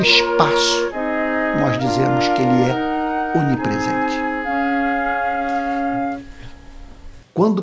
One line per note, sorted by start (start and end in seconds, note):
0.00 0.88 A#3
0.00 0.92 F4
0.00 0.91 A#4
0.06 0.92 C#5
0.91 1.80 C4
0.91 1.82 D#4
0.91 1.79 G#4
0.91 1.78 D#5
1.78 2.69 D4
1.78 2.70 F4
1.78 3.56 A#4
1.78 2.67 F5
2.67 3.57 D#4
2.67 4.44 D#4
2.67 3.55 F#5
3.56 4.46 C4
3.56 6.21 G#4
3.56 4.44 G#5
4.44 6.21 C#4
4.44 6.23 C#4
4.44 6.20 F5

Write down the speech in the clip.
espaço, nós dizemos que ele é onipresente. Quando